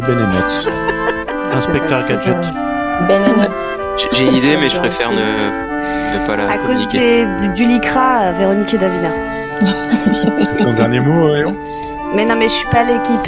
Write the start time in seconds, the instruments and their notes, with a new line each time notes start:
0.00 clarinet C4, bassoon C4, oboe G4, flute E5
0.31 bassoon B3, clarinet D4, flute D5
0.62 bassoon A3, clarinet E4, oboe A4, flute C5
1.25 bassoon B3, clarinet D4, oboe G4, flute D5
1.86 bassoon C4, flute E5
2.21 clarinet C4
2.53 bassoon D4, oboe D5, flute F5
2.83 clarinet B3
3.15 bassoon E4, clarinet G4, flute E5
3.48 bassoon F4, oboe C5
3.76 bassoon G4, oboe B4, flute D5
4.42 bassoon E4, flute G5
5.06 bassoon C#4, clarinet E4, oboe A4
5.66 clarinet D4, bassoon D4, flute F#5
6.30 bassoon B3, oboe B4, flute G5
6.93 bassoon C#4, clarinet E4, oboe A4
7.56 clarinet D4, bassoon D4, flute F#5
8.20 bassoon A3, clarinet C#4, flute E5
9.46 bassoon D3, clarinet D4, flute F#5
11.52 flute A5
11.97 bassoon D4, clarinet F4, oboe D5
12.64 bassoon B3, clarinet D4, flute G5